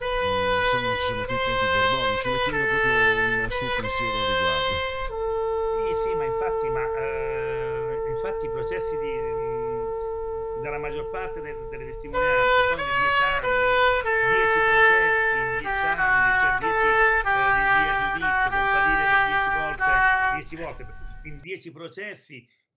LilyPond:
\new Staff \with { instrumentName = "oboe" } { \time 4/4 \tempo 4 = 94 b'2 c''4. b'8 | a'4. b'8 c''2 | a'1~ | a'1~ |
a'2. b'4 | cis''4 b'4 a'2~ | a'8 g'8 fis'4 a'4 g'4~ | g'8 fis'8 g'2 fis'4 | }